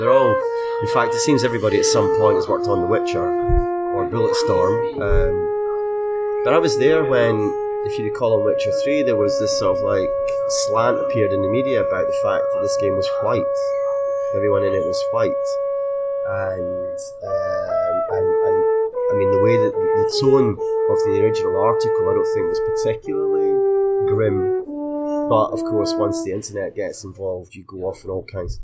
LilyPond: \new Staff \with { instrumentName = "horn" } { \time 4/4 \tempo 4 = 73 c''8 ais'4. a'4 f'4~ | f'4 ais'4 gis'2~ | gis'2 cis''2~ | cis''1~ |
cis''1~ | cis''4 d''8 e''8 a'4 b'4 | a'8 gis'8 a'2. | g'4. fis'8 d'4 e'4 | }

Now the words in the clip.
They're all, in fact, it seems everybody at some point has worked on The Witcher or Bulletstorm. Um, but I was there when, if you recall, on Witcher Three, there was this sort of like slant appeared in the media about the fact that this game was white everyone in it was white, and um, and and I mean the way that the tone of the original article I don't think was particularly grim, but of course once the internet gets involved, you go off in all kinds of